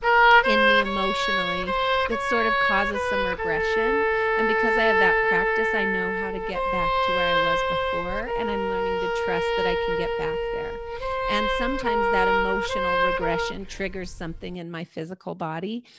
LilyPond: \new Staff \with { instrumentName = "oboe" } { \time 4/4 \tempo 4 = 142 ais'4 c''4 cis''2 | c''4 cis''2 b'4 | a'1~ | a'2.~ a'8 c''8~ |
c''2.~ c''8 ais'8~ | ais'1~ | ais'2 c''2 | ais'2 c''4~ c''16 ais'8. | }